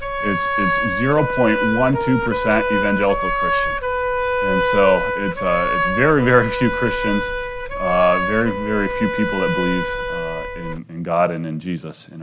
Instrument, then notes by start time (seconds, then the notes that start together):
oboe
0.00 C#5
1.15 B4
1.93 A#4
2.29 B4
3.07 C#5
3.81 B4
5.35 C#5
6.17 B4
7.69 C#5
8.44 B4